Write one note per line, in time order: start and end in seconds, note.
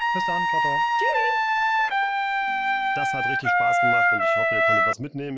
0.00 1.14 A#5
1.14 1.90 A5
1.90 3.42 G5
3.43 4.19 F5
4.19 4.93 E5